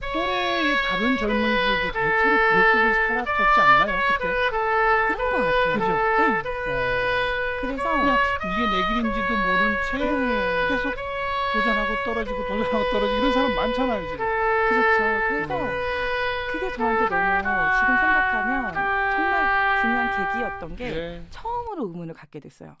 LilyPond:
\new Staff \with { instrumentName = "oboe" } { \time 4/4 \tempo 4 = 93 cis''2 b'4 a'4~ | a'4 d''4 cis''8 b'8 a'4 | b'4 a'4 b'2 | cis''4 dis''4 cis''4. b'8~ |
b'4 cis''2 b'4~ | b'2 a'2 | b'2 a'8 g'8 fis'4~ | fis'4 g'2. | }